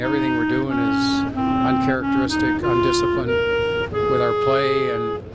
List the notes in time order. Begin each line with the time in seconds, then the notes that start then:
0.00 D#4
0.66 C#4
1.33 C4
1.98 C#4
2.27 D#4
2.60 F4
3.24 A#4
3.91 G#4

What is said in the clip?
Everything we're doing is uncharacteristic, undisciplined with our play and